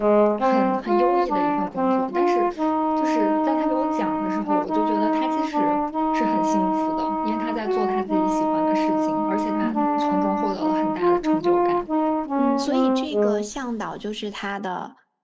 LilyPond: \new Staff \with { instrumentName = "saxophone" } { \time 4/4 \tempo 4 = 142 gis4 c'4 f'4 d'4 | c'4 f'4 dis'2~ | dis'2~ dis'8 d'8 dis'4~ | dis'4 d'4 dis'2~ |
dis'2 fis'4 dis'4~ | dis'2. d'4~ | d'4 dis'4 f'8 dis'8 f'4 | dis'4 cis'4 c'4 gis4 | }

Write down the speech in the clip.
很很优异的一份工作，但是。就是在他给我讲的时候，我就觉得他其实是很幸福的，因为他在做他自己喜欢的事情，而且他从中获得了很大的成就感。嗯，所以这个向导就是他的，